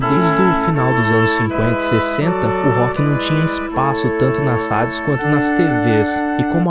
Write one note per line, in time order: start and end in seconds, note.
0.00 0.72 A2
0.00 0.73 C#4
0.00 0.72 E4
0.00 0.74 A4
0.72 1.46 A3
0.72 2.22 E4
0.72 1.48 A4
0.72 1.48 C#5
1.49 2.19 G#3
1.49 2.23 B4
1.49 2.21 E5
2.19 2.93 F#3
2.19 2.96 F#4
2.19 2.95 A4
2.19 3.69 D5
2.93 3.67 G#3
2.93 5.18 E4
2.93 3.69 B4
3.71 5.19 A3
3.71 6.66 A4
3.71 5.16 C#5
5.16 6.66 D4
5.16 6.65 F#5